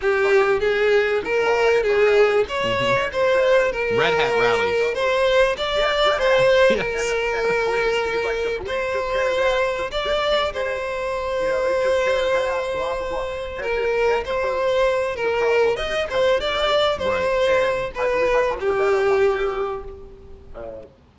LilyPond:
\new Staff \with { instrumentName = "violin" } { \time 4/4 \tempo 4 = 97 g'4 gis'4 ais'4 gis'4 | cis''4 c''4 ais'2 | c''4 d''4 c''4 ais'4~ | ais'2 c''2 |
d''4 c''2.~ | c''2 ais'4 c''4~ | c''8 ais'4 dis''8 c''8 d''4 c''8~ | c''4 b'4 g'2 | }